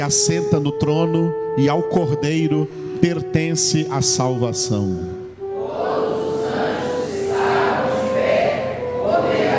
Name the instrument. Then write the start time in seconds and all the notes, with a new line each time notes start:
horn
0.00 G#4
0.64 A4
2.35 G4
2.69 F#4
5.37 G4
5.75 A4
6.77 B4
7.08 G4
7.75 C5
8.43 D5
8.58 C5
8.76 B4
9.10 C5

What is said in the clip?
assenta no trono, e ao Cordeiro pertence a salvação. Todos os anjos estavam de pé, o